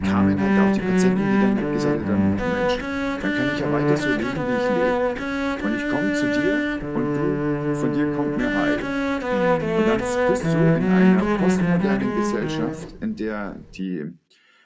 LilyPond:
\new Staff \with { instrumentName = "cello" } { \time 4/4 \tempo 4 = 150 g,4 g4 fis4 g4 | d4 g,4 b4 cis'4 | d'4 d4 d'8 cis'8 b4~ | b4 cis'4 d'2~ |
d'4 d2.~ | d4 d'4 cis'4 b4 | a4 b4 e4 fis4 | gis8 fis8 f8 g8 gis4 dis4 | }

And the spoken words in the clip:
kamen halt auch die Patienten, die dann gesagt haben, Mensch, dann kann ich ja weiter so leben, wie ich lebe. Und ich komme zu dir und du von dir kommt mir Heil. Mhm. Und dann bist du in einer postmodernen Gesellschaft, in der die,